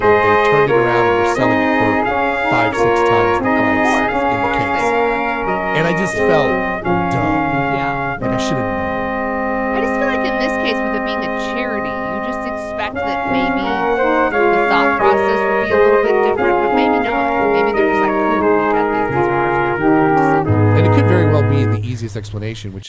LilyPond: <<
  \new Staff \with { instrumentName = "trumpet" } { \time 4/4 \tempo 4 = 88 dis''4 cis''4 dis''4 f''4 | cis''4 dis''4 f''2 | dis''2 f''2 | dis''1~ |
dis''2. f''4 | fis''4 f''4 dis''2 | f''2 dis''8 cis''8 c''8 ais'8~ | ais'2 gis'2 | }
  \new Staff \with { instrumentName = "flute" } { \time 4/4 c''4 ais'4 gis'2 | ais'4 gis'2 ais'4~ | ais'4 gis'2.~ | gis'1~ |
gis'1 | ais'8 c''8 cis''2 c''8 ais'8 | gis'4 ais'2 gis'4~ | gis'4 g'4 dis'2 | }
  \new Staff \with { instrumentName = "saxophone" } { \time 4/4 gis'4 f'4 dis'4 cis'8 dis'8 | f'4 dis'4 cis'2~ | cis'4 c'4 cis'2 | c'1~ |
c'2. cis'4~ | cis'8 dis'8 f'8 cis'8 ais'4 gis'8 fis'8 | f'8 dis'8 cis'4 dis'2 | f'4 dis'8 cis'8 b2 | }
  \new Staff \with { instrumentName = "tuba" } { \time 4/4 gis4 ais4 c'4 cis'4 | ais4 c'4 cis'4 ais4 | fis4 gis8 fis8 f8 dis8 cis4 | gis1~ |
gis2. cis'8 c'8 | ais4 gis4 g4 gis4 | cis'8 c'8 ais8 gis8 g4 gis4 | cis4 dis4 gis,2 | }
>>